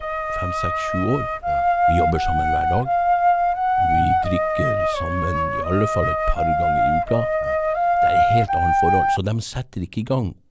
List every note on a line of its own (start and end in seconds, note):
0.00 1.40 D#5
1.41 2.12 F5
2.12 2.82 F#5
2.84 3.54 F5
3.54 4.24 F#5
4.24 4.94 D#5
4.94 5.63 C#5
5.63 6.33 D#5
6.35 7.06 F5
7.06 7.74 D#5
7.74 8.45 F5
8.47 9.17 G5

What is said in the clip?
fem, seks, sju år. Ja. Vi jobber sammen hver dag. Vi drikker sammen i alle fall et par ganger i uka. Det er et helt annet forhold. Så de setter ikke i gang